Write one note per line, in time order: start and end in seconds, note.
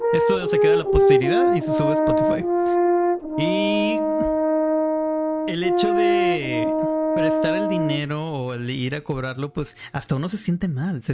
0.00 0.40 A#4
0.41 0.81 G#4
0.84 1.22 G4
1.22 1.59 F4
1.59 2.39 D#4
2.39 3.19 F4
3.22 5.59 D#4
5.59 6.39 F4
6.41 8.01 D#4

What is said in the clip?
Esto se queda a la posteridad y se sube a Spotify. Y el hecho de prestar el dinero o el ir a cobrarlo, pues hasta uno se siente mal, se